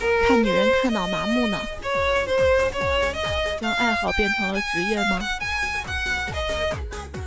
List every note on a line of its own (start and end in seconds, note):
0.00 0.43 A#4
0.43 0.88 C5
0.88 1.78 D#5
1.83 2.26 C#5
2.26 2.71 C5
2.72 3.13 C#5
3.13 3.58 D#5
3.62 4.07 F5
4.07 4.52 G5
4.54 4.96 G#5
4.96 5.19 F5
5.20 5.40 F#5
5.40 5.85 G#5
5.87 6.32 F#5
6.33 6.74 D#5